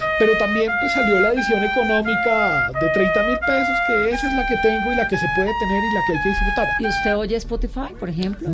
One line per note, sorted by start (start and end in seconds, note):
0.00 0.66 D#5
0.66 1.35 F5
1.35 2.04 G5
2.04 2.72 F5
2.74 3.41 D#5
3.41 4.09 F5
4.11 5.11 G5
5.11 5.45 G#5
5.46 6.13 A#5
6.13 6.81 G#5
6.82 7.16 G5